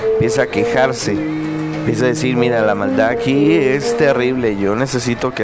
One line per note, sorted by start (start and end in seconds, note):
0.00 0.49 A3
0.51 1.00 A#3
1.02 2.33 D#3
2.33 2.81 A#3
2.81 3.06 C4
3.10 3.32 A#3
3.32 3.82 G#3
3.82 4.31 A#3